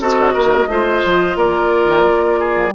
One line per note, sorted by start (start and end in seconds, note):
0.00 0.35 C4
0.00 0.68 F#4
0.00 0.33 A4
0.00 1.37 D#5
0.33 0.67 A#3
0.33 0.67 A#4
0.67 1.01 A3
0.67 2.71 F4
0.67 1.37 C5
1.05 1.35 F3
1.35 2.71 A#3
1.35 2.39 A#4
1.35 2.71 D5
2.39 2.71 G#4